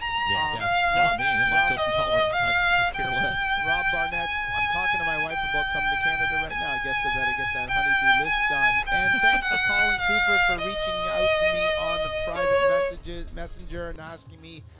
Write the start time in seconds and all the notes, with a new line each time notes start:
0.00 A#5
0.59 F5
1.18 G5
1.77 D#5
2.32 F5
2.94 G5
4.11 G#5
5.29 G5
6.49 G#5
7.68 G5
8.24 G#5
8.86 G5
9.41 F#5
9.98 F5
10.57 D#5
12.35 C#5